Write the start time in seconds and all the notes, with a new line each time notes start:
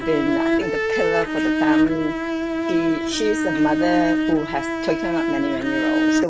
0.00 E4
0.61 A4
1.24 D#4
1.88 E4
3.11 D#4
4.36 E4
5.62 D#4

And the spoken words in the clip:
been, I think, the pillar for the family. She she's a mother who has taken up many many roles. So